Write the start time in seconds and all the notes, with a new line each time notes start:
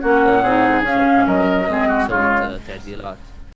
0.00 A#3 C#4 F#4 F#5
0.42 C4 D#4 G#4
0.82 C#4 F5
1.26 F#3 A#4 D#5
1.67 G#3 C4 G#4
1.88 F#4
2.07 C#3 G#3 F4 C#5